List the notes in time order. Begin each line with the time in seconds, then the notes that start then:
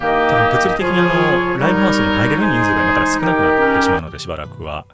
0.00 D#3 A#3 G4 D#5
0.79 F3 F4 G#4 C#5
1.58 G3 D#4 A#4
2.40 G#3 G#4 C5
3.19 D#3 G4 A#4
3.57 C#4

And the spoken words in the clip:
多分物理的にあのライブハウスに入れる人数が今から少なくなってしまうのでしばらくは。